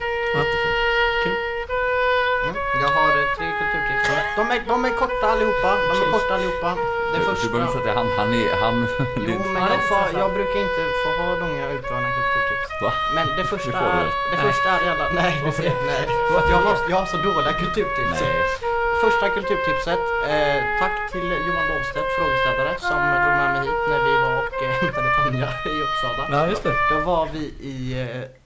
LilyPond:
\new Staff \with { instrumentName = "oboe" } { \time 4/4 \tempo 4 = 71 ais'2 b'4 cis''4 | gis'4. ais'8 b'2 | ais'4 b'2 cis''4 | b'2 cis''4 dis''4 |
cis''2~ cis''8 b'8 ais'4 | dis''4 cis''8 c''8 ais'4 c''8 ais'8 | gis'4 cis''4 c''4 f'4 | ais'4 c''8 d''8 dis''4. d''8 | }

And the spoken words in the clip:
Jättefin. Mm. Jag har eh, tre kulturtips. De är, de är, de är korta allihopa. De är korta allihopa. Det Du, första... du behöver inte säga att han, han är... Han, Jo, men jag, får, jag brukar inte få ha långa utdragna kulturtips. Va? Men det första Det är... Det Nej. första är jävla... Nej, Varför det, nej. För att jag, har, jag har så dåliga kulturtips. Nej. Första kulturtipset. Eh, tack till Johan Dahlstedt, frågeställare, som drog med mig hit när vi var och eh, hämtade Tanja i Uppsala. Ja, just det. Då var vi i eh,